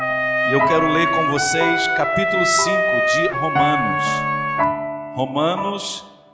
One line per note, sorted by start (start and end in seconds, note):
0.00 0.66 D#5
0.67 1.33 C#5
1.35 2.01 F#5
2.02 2.65 E5
2.65 3.31 D#5
3.32 4.64 C#5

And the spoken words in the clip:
E eu quero ler com vocês capítulo 5 de Romanos. Romanos,